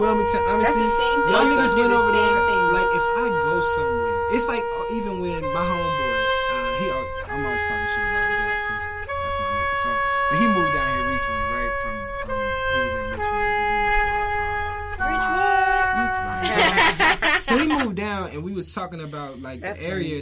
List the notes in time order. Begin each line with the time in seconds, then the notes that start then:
0.00 A#4
5.41 C5
7.27 G#4
9.07 C#5
12.28 C5
13.17 G#4
14.98 F#4